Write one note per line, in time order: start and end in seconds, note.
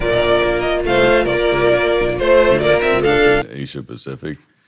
0.00 0.42 A#2
0.00 3.42 F4
0.00 0.82 A#4
0.00 0.59 D5
0.43 0.84 A#3
0.59 0.80 D#5
0.84 1.26 A3
0.84 1.23 C5
0.84 1.25 F5
1.23 2.19 A#3
1.23 2.17 A#4
1.23 2.19 D5
2.18 2.60 A3
2.18 2.60 C5
2.18 2.59 C5
2.59 2.81 A#3
2.59 3.01 A#4
2.59 2.79 D5
2.81 3.03 C4
2.81 3.02 E5
3.01 3.42 D4
3.01 3.42 A4
3.01 3.42 F5